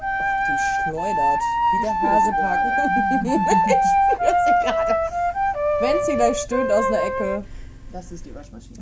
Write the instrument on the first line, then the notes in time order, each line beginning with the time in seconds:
flute
0.00 G5
0.96 A5
1.38 A#5
1.87 A5
2.31 G5
3.27 A5
3.70 G5
4.18 F5
4.63 E5
5.10 F5
5.33 G5
5.54 D5
6.50 C5